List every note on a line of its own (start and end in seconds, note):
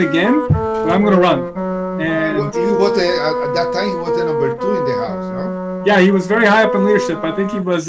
0.00 0.23 C#4
0.23 0.48 B3
0.52 1.00 A3
1.00 1.51 F3
1.54 2.05 F#3
2.06 2.52 G#3
2.52 3.03 A#3
3.04 4.04 B3
4.04 4.55 A#3
4.57 5.06 B3
5.06 6.59 F#3
6.60 7.10 B3
7.11 7.62 G#3